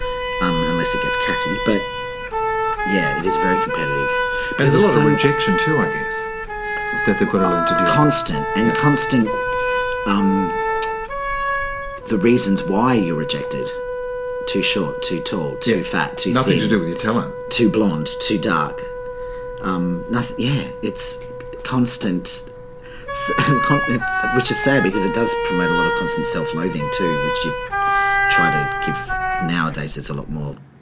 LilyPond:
\new Staff \with { instrumentName = "oboe" } { \time 4/4 \tempo 4 = 65 b'2~ b'8 a'8 gis'8 a'8 | b'4 a'2 gis'4 | e'4 a'4 b'4 a'4 | cis''4 b'2.~ |
b'1~ | b'1~ | b'4 cis''4 fis'8 gis'8 ais'4~ | ais'4 b'4 g'4. fis'8 | }